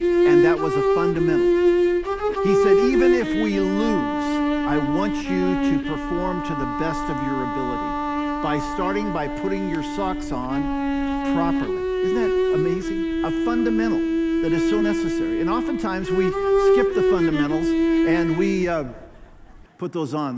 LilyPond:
\new Staff \with { instrumentName = "viola" } { \time 4/4 \tempo 4 = 103 f'4 g'4 f'4. g'16 gis'16 | g'4 f'8 dis'8 d'2~ | d'4 cis'4 d'2~ | d'1~ |
d'2 cis'2 | fis'2 e'2~ | e'2.~ e'8 fis'8 | g'4 fis'8 e'16 d'16 e'2 | }